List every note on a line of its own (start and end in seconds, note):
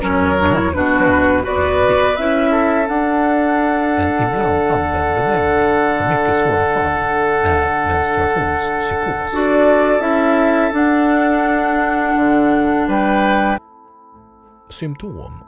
0.00 0.73 F#3
0.00 0.36 C#4
0.00 0.72 A#4
0.00 0.73 C#5
0.39 0.53 D4
0.53 0.71 E4
0.73 1.46 B2
0.73 1.43 D4
0.73 1.43 F#4
0.73 1.44 B4
1.43 2.17 B3
1.43 2.14 F#4
1.43 2.50 B4
1.43 2.16 D5
2.16 2.88 C#4
2.16 2.85 E4
2.16 2.87 E5
2.51 12.87 A4
2.85 9.28 D4
2.85 4.29 D4
2.85 9.31 F#5
4.29 9.29 D3
9.31 9.99 D4
9.31 10.00 F#4
9.31 10.00 D5
9.99 10.71 C#4
9.99 10.71 E4
9.99 10.72 E5
10.72 13.58 D4
10.72 12.15 D4
10.72 12.89 F#5
12.16 12.87 D3
12.87 13.58 G3
12.87 13.58 B4
12.87 13.58 G5